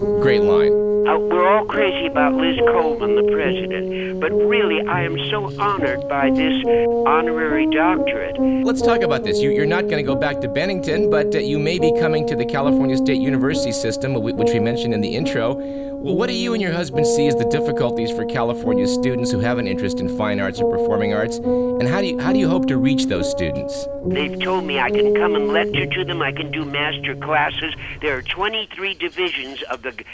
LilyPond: \new Staff \with { instrumentName = "tuba" } { \time 4/4 \tempo 4 = 70 gis2 cis'8 c'8 ais8 gis8 | fis4 gis8. cis4 cis'8 c'8 ais16~ | ais8. dis'8 cis'8 c'8 ais8 gis4 cis'16~ | cis'8. gis4 ais4 c'4 cis'16~ |
cis'8. ais4 cis'4 fis4 ais16~ | ais4.~ ais16 b2~ b16 | ais4 b4 c'4 cis'4 | fis4 gis4 cis2 | }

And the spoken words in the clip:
Great line. Uh, we're all crazy about Liz Coleman, the president, but really, I am so honored by this honorary doctorate. Let's talk about this. You, are not going to go back to Bennington, but uh, you may be coming to the California State University system, which we mentioned in the intro. What do you and your husband see as the difficulties for California students who have an interest in fine arts or performing arts, and how do you, how do you hope to reach those students? They've told me I can come and lecture to them. I can do master classes. There are 23 divisions of the